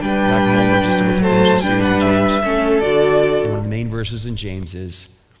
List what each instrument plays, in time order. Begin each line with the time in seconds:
0.00 cello G3, viola D4, violin B4 G5
0.82 cello F#3
1.21 viola A3, violin C5 A5
1.60 cello G3, viola D4, violin B4 G5
1.81 violin F#5
2.00 violin E5
2.43 cello A3, viola C#4, violin A4
2.80 cello D3, viola F#4, violin D5